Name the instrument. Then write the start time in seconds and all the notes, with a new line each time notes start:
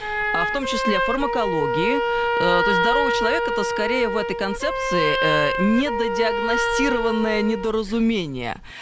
oboe
0.00 G#4
0.61 C5
1.19 A#4
4.60 C5
5.85 A#4